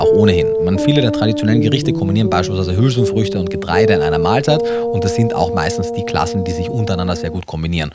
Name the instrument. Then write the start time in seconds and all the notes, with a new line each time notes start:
tuba
0.00 A3
0.74 D4
1.48 D3
1.82 E3
2.21 F#3
2.95 G3
3.71 A3
4.46 A#3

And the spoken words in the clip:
auch ohnehin. Man, viele der traditionellen Gerichte kombinieren beispielsweise Hülsenfrüchte und Getreide in einer Mahlzeit und das sind auch meistens die Klassen, die sich untereinander sehr gut kombinieren.